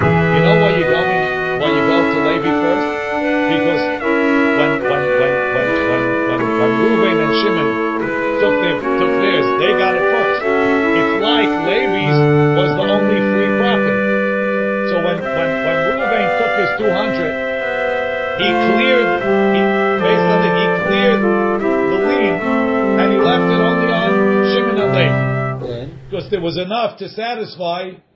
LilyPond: <<
  \new Staff \with { instrumentName = "trumpet" } { \time 4/4 \tempo 4 = 75 e''4 dis''4 e''4 fis''4~ | fis''4 e''4 d''2 | cis''2 b'4 cis''4 | d''4 e''4 fis''2 |
d''2. e''4 | f''4 e''2 f''4 | e''4 d''2 e''4~ | e''4 d''2 e''4 | }
  \new Staff \with { instrumentName = "clarinet" } { \time 4/4 b'2 a'2 | b'4 ais'4 b'2 | a'2 b'4 fis'4~ | fis'8 b'8 a'4. g'8 a'4 |
b'2. c''4 | d''4 c''2.~ | c''2 b'8 a'8 g'4 | a'2 g'2 | }
  \new Staff \with { instrumentName = "saxophone" } { \time 4/4 gis'4 fis'4 e'4 d'4~ | d'4 e'4 fis'4 e'4~ | e'2~ e'8 d'8 cis'4 | b8 g'8 fis'8 e'8 d'2~ |
d'4 g'2.~ | g'2. f'4 | g'4 a'4 g'8 f'8 e'8 d'8 | c'2 b4 g4 | }
  \new Staff \with { instrumentName = "double bass" } { \time 4/4 e4 b4 cis'4 d'4~ | d'4 cis'4 b4 gis4 | a2 gis4 ais4 | b4 cis'4 d'4 d4 |
g2. c'4 | b4 c'4 b4 a4 | g4 f4 g4 c'8 b8 | a8 g8 f4 g4 c4 | }
>>